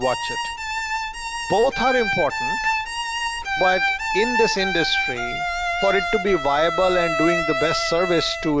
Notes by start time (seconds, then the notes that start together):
0.00 A#5
0.57 A5
1.13 A#5
1.71 G5
2.30 A5
2.85 A#5
3.44 G5
3.98 A5
4.57 G5
5.16 F5
6.25 E5